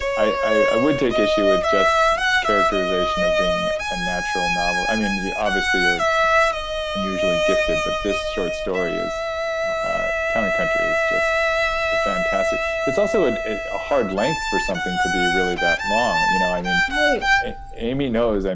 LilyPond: \new Staff \with { instrumentName = "violin" } { \time 4/4 \tempo 4 = 110 cis''2 dis''4 e''4 | fis''8 e''8 dis''2 gis''4~ | gis''2 fis''4 e''4 | dis''1 |
e''1~ | e''1~ | e''2 a''4 fis''4~ | fis''8 g''8 a''4. g''8 fis''8 g''8 | }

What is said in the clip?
I, I, I, would take issue with Jess's characterization of being a natural novel. I mean, you, obviously you're unusually gifted, but this short story is uh, Town and Country is just fantastic. It's also a, a, hard length for something to be really that long. You know, I mean, right. a- Amy knows. I